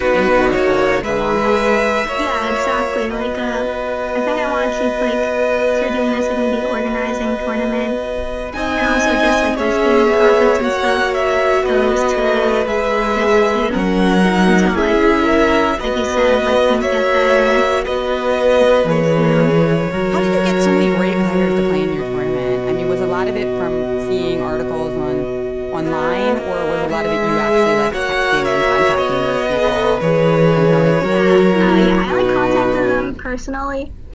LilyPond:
<<
  \new Staff \with { instrumentName = "violin" } { \time 4/4 \tempo 4 = 58 b'8 cis''8 e''2 dis''4~ | dis''1~ | dis''16 gis''4 e''4 fis''8 e''8 dis''8.~ | dis''16 e''4 fis''4 e''4 dis''8.~ |
dis''16 e''4 dis''4 cis''4.~ cis''16~ | cis''4~ cis''16 dis''2~ dis''8.~ | dis''2 e''4 fis''8 e''8 | dis''4 cis''2 b'4 | }
  \new Staff \with { instrumentName = "violin" } { \time 4/4 fis'4 b'4 cis''4 b'4~ | b'1~ | b'16 dis''4 cis''2 b'8.~ | b'4~ b'16 ais'4 gis'8 ais'8 b'8.~ |
b'16 cis''4 b'2 ais'8.~ | ais'4~ ais'16 b'2~ b'8.~ | b'2. cis''4~ | cis''8 b'4. ais'4 fis'4 | }
  \new Staff \with { instrumentName = "viola" } { \time 4/4 dis'4 gis'4 fis'2~ | fis'1~ | fis'16 dis'4 gis'4 fis'4.~ fis'16~ | fis'16 gis'4 cis'8 dis'8 e'4 fis'8.~ |
fis'2~ fis'16 gis'4 fis'8.~ | fis'1~ | fis'2 gis'4 fis'4~ | fis'8 gis'16 a'16 gis'4 fis'8 e'8 dis'4 | }
  \new Staff \with { instrumentName = "cello" } { \time 4/4 b8 ais8 gis4 ais4 b4~ | b1~ | b16 c'4 cis'8 b8 ais4 b8 a16~ | a16 gis4 fis4 cis'4 b8.~ |
b16 ais4 b4 e4 fis8.~ | fis4~ fis16 b,2~ b,8.~ | b,4 b8 ais8 gis4 ais4 | b4 e4 fis4 b,4 | }
>>